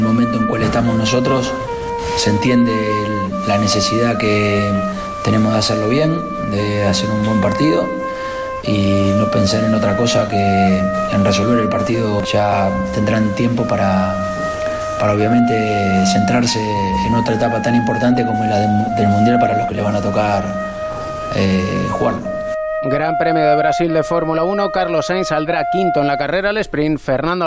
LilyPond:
\new Staff \with { instrumentName = "flute" } { \time 4/4 \tempo 4 = 73 d''4 c''4 ais'4 c''4 | d''4 dis''4 d''2 | c''2~ c''8 d''4 dis''8~ | dis''8 f''8 dis''8 d''4 c''4.~ |
c''8 dis''2 f''4. | ais''4 gis''4 fis''4 f''4 | dis''2 cis''4 dis''4 | f''4 dis''2 f''4 | }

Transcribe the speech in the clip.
momento en cual estamos nosotros se entiende la necesidad que tenemos de hacerlo bien, de hacer un buen partido y no pensar en otra cosa que en resolver el partido. Ya tendrán tiempo para, para obviamente centrarse en otra etapa tan importante como es la del Mundial para los que le van a tocar eh, jugarlo. Gran Premio de Brasil de Fórmula 1. Carlos Sainz saldrá quinto en la carrera al sprint. Fernando